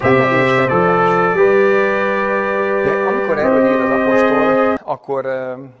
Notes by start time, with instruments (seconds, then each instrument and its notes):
0.00 tuba C3, trombone G4, horn C5, trumpet E5
0.68 tuba F3, trombone A4, trumpet D5
1.33 tuba G3, trombone G4, horn B4
3.41 tuba C4, horn C5, trumpet D#5
4.09 trombone G#4